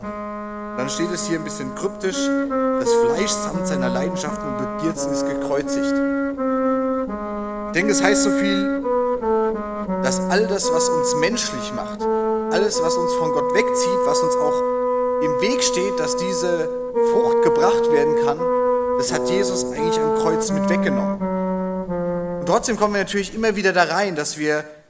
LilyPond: \new Staff \with { instrumentName = "bassoon" } { \time 4/4 \tempo 4 = 85 gis2. cis'8 c'8 | ais8 gis8 fis4 gis4 cis4 | cis'4 c'4 gis4 cis'4~ | cis'8 b8 a8 gis8 fis4 b4 |
gis4 a4 b2~ | b1 | ais2 b4 b,4 | a4 g4 fis4 f4 | }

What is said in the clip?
Und dann steht es hier ein bisschen kryptisch, das Fleisch samt seiner Leidenschaften und Begierden ist gekreuzigt. Ich denke, es heißt so viel, dass all das, was uns menschlich macht, alles, was uns von Gott wegzieht, was uns auch im Weg steht, dass diese Frucht gebracht werden kann, das hat Jesus eigentlich am Kreuz mit weggenommen. Und trotzdem kommen wir natürlich immer wieder da rein, dass wir